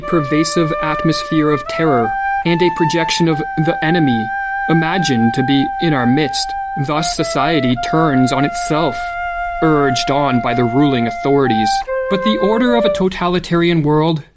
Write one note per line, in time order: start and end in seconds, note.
0.01 1.64 D5
1.64 1.85 E5
1.85 2.02 F5
2.02 2.43 G5
2.45 3.26 A5
3.26 6.94 G5
6.94 7.14 F5
7.17 7.35 E5
7.35 7.52 F5
7.52 7.73 E5
7.75 11.42 F5
11.43 11.84 G5
11.86 12.65 C5
12.65 13.06 D5